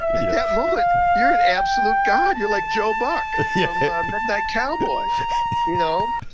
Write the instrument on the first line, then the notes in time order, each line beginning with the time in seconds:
flute
0.00 E5
0.75 F5
1.55 G5
2.33 A5
4.67 A#5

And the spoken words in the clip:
at that moment, you're an absolute god. You're like Joe Buck Yeah. from uh, Midnight Cowboy. You know,